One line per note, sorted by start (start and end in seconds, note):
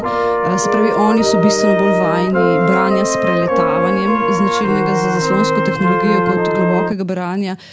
0.00 0.61 A#3
0.00 1.18 F4
0.00 2.31 A#4
0.00 1.16 D5
0.61 1.18 G#3
1.16 2.33 G3
1.16 2.31 D#4
1.16 2.31 D#5
2.31 3.48 A3
2.31 3.46 C4
2.31 4.05 C5
2.31 2.90 F5
2.90 3.47 D#5
3.47 4.62 A#3
3.47 4.05 C#4
3.47 4.62 C#5
4.06 4.64 F4
4.06 5.80 A#4
4.62 5.78 D#3
4.62 5.20 F#4
4.62 6.93 C5
5.20 5.78 C4
5.78 6.93 F3
5.78 6.36 F4
5.78 6.93 A4
6.36 6.93 D#4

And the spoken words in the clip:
Eh, se pravi, oni so bistveno bolj vajeni branja s preletavanjem, značilnega za zaslonsko tehnologijo, kot globokega branja.